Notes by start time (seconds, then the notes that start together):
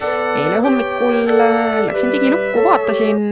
0.00 B3 A4 D5 F#5
0.62 G4 C#5 G5
1.26 A3 A4 D5 F#5
1.88 G3 B4 E5
2.54 A3 A4 C#5
2.85 G4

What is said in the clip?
eile hommikul äh, läksin digilukku, vaatasin,